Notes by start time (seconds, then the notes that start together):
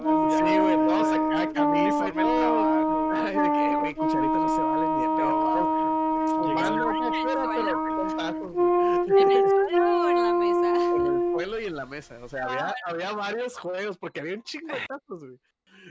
0.00 D#4
1.52 D4
2.11 D#4
3.30 D4
3.92 D#4
8.51 F4
9.06 G4
9.66 F4